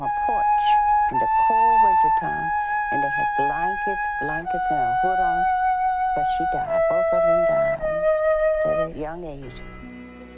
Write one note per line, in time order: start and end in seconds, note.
0.00 1.11 G#5
1.12 2.20 A5
2.20 4.42 G#5
4.43 6.66 F#5
6.66 7.77 E5
7.79 8.90 D#5